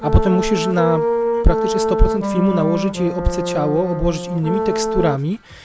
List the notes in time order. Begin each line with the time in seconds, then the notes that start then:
0.00 A3
0.75 A#3
1.45 A3
2.19 G3
2.93 F3
4.42 A3